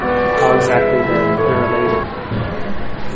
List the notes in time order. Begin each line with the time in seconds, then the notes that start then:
0.00 B3 F#4 B4 D5
0.34 A3
0.68 G#3 E4 E5
1.03 E3 G#4
1.36 A3 A4 C#5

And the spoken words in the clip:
how exactly they're, they're related.